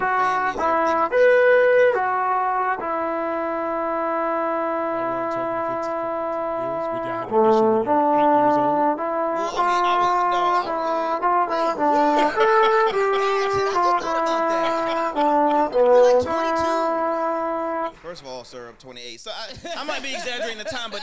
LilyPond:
\new Staff \with { instrumentName = "trombone" } { \time 4/4 \tempo 4 = 107 fis'4 e'4 b'4. fis'8~ | fis'4 e'2.~ | e'1~ | e'4 a4 d'2 |
e'4 f'2 e'4 | f'8 e'8 d'4 a'4 g'4~ | g'8 f'8 e'2 d'4 | b4 e'2. | }